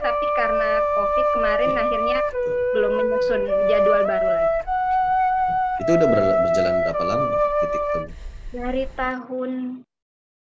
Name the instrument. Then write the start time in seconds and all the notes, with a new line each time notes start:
flute
0.00 D5
2.32 B4
3.47 D5
4.04 E5
4.65 F#5
5.78 E5
6.92 D5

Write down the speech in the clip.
tapi karena COVID kemarin ya, akhirnya betul. belum menyusun jadwal baru lagi. Itu udah berjalan berapa lama titik temu? Dari tahun